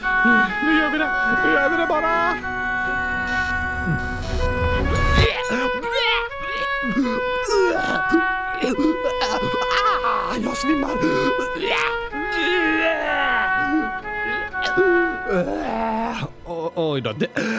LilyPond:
\new Staff \with { instrumentName = "oboe" } { \time 4/4 \tempo 4 = 124 fis'4 gis'4 fis'2 | gis'4 fis'2.~ | fis'4 b'4 cis''4 b'4 | ais'4 cis''4. b'4 ais'8 |
fis'2 b'2~ | b'4. cis''4 b'4. | ais'4 gis'2 fis'4~ | fis'4 gis'4 fis'2 | }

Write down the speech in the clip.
Nu, nu gör vi det. Nu gör vi det bara. Ah, jag svimmar. Oj då, det,